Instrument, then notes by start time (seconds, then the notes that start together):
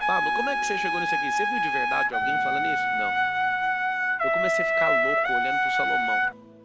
trumpet
0.00 G#5
2.12 F#5
4.19 E5
5.24 F#5